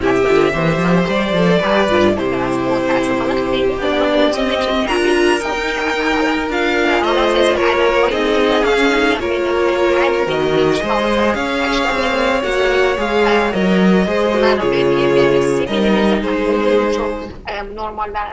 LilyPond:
<<
  \new Staff \with { instrumentName = "violin" } { \time 4/4 \tempo 4 = 111 e''2 d''2 | c''2. d''4 | dis''4 ais''4 g''2 | f''4 dis''4 cis''4 dis''4 |
f''4 cis''2 dis''4~ | dis''4 f''2 fis''4 | f''4 dis''2 cis''4~ | cis''4 dis''4 c''2 | }
  \new Staff \with { instrumentName = "violin" } { \time 4/4 g'4 c''2 b'4 | g'1~ | g'4 ais'2.~ | ais'4 c''4 ais'4 gis'4~ |
gis'4 ais'2. | c''4 cis''2.~ | cis''2 c''4 gis'4~ | gis'4 ais'4 gis'2 | }
  \new Staff \with { instrumentName = "viola" } { \time 4/4 e'8 f'8 g'4. a'8 g'8 f'8 | e'2. d'4 | c'4 f'4 dis'2 | f'2. dis'4 |
cis'8 dis'8 f'2 fis'4 | gis'2. fis'4 | gis'4 ais'4 gis'8 fis'8 f'4~ | f'4 dis'2. | }
  \new Staff \with { instrumentName = "cello" } { \time 4/4 c8 d8 e8 f8 g8 f8 g8 g,8 | c2. b4 | c'4 d'4 dis'2 | d'4 a4 ais4 c'4 |
cis'4 ais2 dis4 | gis4 cis'4 c'4 ais4 | gis4 fis4 gis4 cis4~ | cis4 g4 gis2 | }
>>